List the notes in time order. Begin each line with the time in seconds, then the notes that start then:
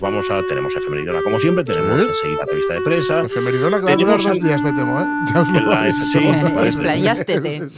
0.01 F#4
1.08 G4
1.66 A4
2.45 G4
2.73 F#4
3.29 G4
3.84 E4
4.38 D4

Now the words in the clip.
Vamos a, tenemos efemeridona como siempre, tenemos Sí. enseguida revista de presa, Efemeridona que va a durar Tenemos dos el- días, me temo, ¿eh? Ya os lo la- sí. Vale,